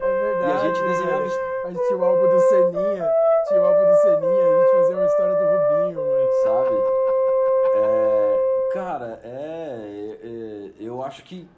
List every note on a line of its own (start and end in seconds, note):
0.00 1.73 C5
1.74 1.98 B4
1.98 2.73 C5
2.74 2.98 D5
2.99 3.46 E5
3.46 4.21 D5
4.21 4.93 C5
4.93 5.92 D5
5.95 8.92 C5